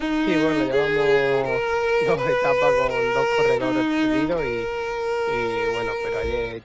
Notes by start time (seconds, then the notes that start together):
0.00 D#4
0.71 G#4
1.45 A#4
2.17 B4
2.89 A#4
3.60 D#4
4.37 A#4